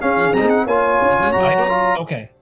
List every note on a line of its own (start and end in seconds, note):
0.00 0.33 C#4
0.00 0.32 C#4
0.00 0.65 G#4
0.00 0.33 F5
0.32 0.66 C4
0.32 0.67 D#4
0.32 0.49 A#5
0.49 0.65 F#5
0.65 0.99 A#3
0.65 1.32 F4
0.65 1.97 C#5
0.65 1.32 G#5
1.01 1.35 C#4
1.32 1.97 F#3
1.32 1.66 F#4
1.32 1.97 A#5
1.68 1.97 F4